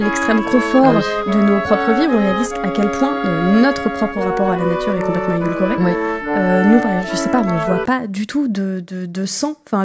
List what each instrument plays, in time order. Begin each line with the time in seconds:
0.00 bassoon C#4, clarinet E4, oboe G#4, flute C#5
0.42 bassoon A3, oboe C#5
0.82 bassoon G#3, clarinet G#4, oboe C5, flute D#5
1.24 bassoon C#3, oboe C#5, flute E5
1.65 bassoon C#4, clarinet A4, flute F#5
2.06 bassoon C4, clarinet G#4, oboe D#5, flute G#5
2.49 bassoon C#4, oboe C#5, flute F5
4.14 bassoon A#3, clarinet F#4, flute F#5
4.54 bassoon B3, oboe B4, flute D5
4.95 bassoon F#3, oboe A4
5.37 bassoon G#3, clarinet E4, oboe B4
5.78 bassoon A3, oboe A4, flute C#5
6.19 bassoon D3, clarinet D4
6.25 flute F#5
6.62 bassoon D4
7.02 bassoon C#4, clarinet E4, flute E5
7.45 bassoon A3, clarinet A4, oboe C#5
7.66 clarinet G4, oboe B4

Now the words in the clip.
l'extrême confort ah de nos propres vies. On réalise à quel point notre propre rapport à la nature est complètement édulcoré. nous, par exemple, je sais pas, on voit pas du tout de, de, sang, enfin